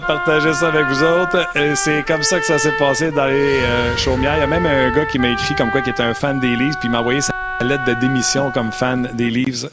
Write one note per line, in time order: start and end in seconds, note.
0.00 1.54 F4
1.54 2.05 G4
2.05 3.08 A4
3.10 4.14 A#4
4.15 5.17 A4
5.17 6.20 G4
6.23 9.30 F#4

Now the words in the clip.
partager ça avec vous autres. C'est comme ça que ça s'est passé dans les euh, chaumières. Il y a même un gars qui m'a écrit comme quoi qui était un fan des Leafs, puis il m'a envoyé sa lettre de démission comme fan des Leafs